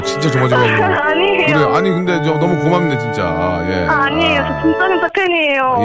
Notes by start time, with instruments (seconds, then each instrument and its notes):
0.00 tuba G3, trombone C#4, horn A4, trumpet E5
0.52 tuba F#3, trombone D4, trumpet D5
0.79 trumpet E5
1.02 tuba G3, horn B4
1.54 tuba A3, trombone C#4, horn A4
2.05 tuba D3, trombone D4, trumpet F#5
3.58 tuba D4
4.07 tuba C#4, trombone E4, trumpet E5
4.35 trumpet A5
4.57 tuba A3, horn C#5